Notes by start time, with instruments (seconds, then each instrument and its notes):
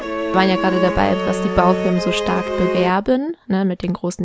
0.00 cello A3, viola E4, violin C#5
0.54 cello G#3
0.97 cello F#3, viola A4, violin D#5
1.94 cello G#3, viola G#4, violin C5
2.46 viola F#4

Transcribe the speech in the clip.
Wir waren ja gerade dabei, was die Baufirmen so stark bewerben, ne, mit den großen